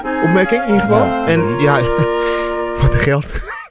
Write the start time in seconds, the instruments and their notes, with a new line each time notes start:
0.00 bassoon C4, clarinet D#4, oboe G#4, flute G#5
0.42 bassoon C#4, clarinet C#4, flute F5
0.67 oboe A#4
0.87 bassoon A3, clarinet C4, oboe C5
1.32 bassoon A#3, clarinet F4, oboe A#4, flute C#5
1.76 flute D5